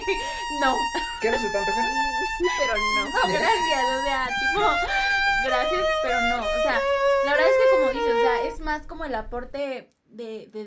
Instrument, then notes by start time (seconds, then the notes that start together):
violin
0.00 A#5
1.20 A5
2.43 B5
2.75 C6
3.05 A#5
4.27 G5
4.59 F5
4.87 G5
5.47 D#5
6.08 F5
6.41 D#5
6.73 C#5
7.34 C5
7.93 A#4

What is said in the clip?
no. ¿Qué no se te antojaron? Mm, sí, pero no. No, gracias, o sea, tipo, gracias, pero no. O sea, la verdad es que como dices, o sea, es más como el aporte de, de